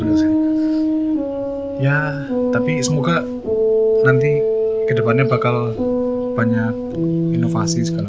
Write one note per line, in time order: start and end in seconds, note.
0.00 1.14 D#4
1.14 2.28 C#4
2.28 3.43 B3
3.45 5.75 A3
5.77 6.92 B3
6.93 8.05 E3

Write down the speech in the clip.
benar-benar. sih. ya tapi semoga nanti ke depannya bakal banyak inovasi segala